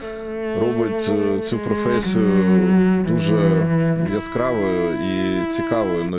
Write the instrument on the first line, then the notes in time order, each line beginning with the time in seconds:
cello
0.00 A3
1.52 G#3
2.05 F#3
3.04 E3
4.08 E4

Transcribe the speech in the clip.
робить цю професію дуже яскравою і цікавою, на